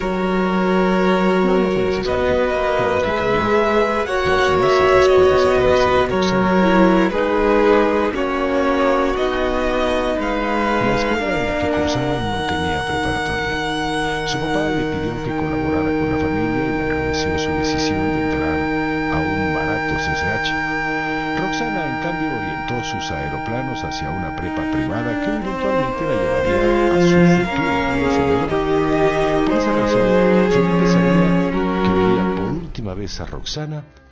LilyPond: <<
  \new Staff \with { instrumentName = "violin" } { \time 4/4 \tempo 4 = 59 cis''2 dis''4 e''4 | fis''8 e''8 dis''4 cis''4 b'4 | cis''4 dis''4 f''4. fis''8~ | fis''2. g''4~ |
g''1~ | g''1~ | g''2 f''2 | dis''4 c''4 cis''4 ais'4 | }
  \new Staff \with { instrumentName = "violin" } { \time 4/4 ais'2 b'2 | cis''4. b'8 ais'4 gis'4 | fis'2 b'4 ais'4~ | ais'1~ |
ais'1~ | ais'1~ | ais'4 c''2 ais'8 gis'8 | g'4 gis'2 fis'4 | }
  \new Staff \with { instrumentName = "viola" } { \time 4/4 fis'2. gis'4 | fis'2~ fis'8 e'8 dis'4 | cis'4 dis'2 d'4 | dis'1~ |
dis'1~ | dis'1~ | dis'2 f'4 cis'4 | dis'2 cis'2 | }
  \new Staff \with { instrumentName = "cello" } { \time 4/4 fis2 b8 ais8 gis4 | ais4 b4 fis4 gis4 | ais4 b4 gis4 ais4 | dis1~ |
dis1~ | dis1 | dis'8 d'8 c'8 ais8 gis8 f8 ais4 | dis4 gis8 fis8 f4 fis4 | }
>>